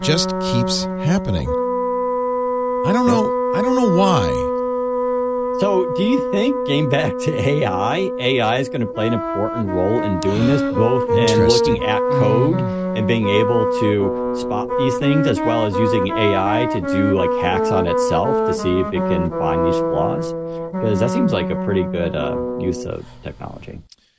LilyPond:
\new Staff \with { instrumentName = "bassoon" } { \time 4/4 \tempo 4 = 84 fis2 b2~ | b1~ | b1~ | b8 e'4 dis'4 cis'8 b8 ais8~ |
ais8 b4 fis4 b4 b,8~ | b,8 b8 cis'8 dis'8 b8 e'8 dis'8 cis'8 | b8 a8 b8 a8 gis8 fis8 e4~ | e4 fis2 b,4 | }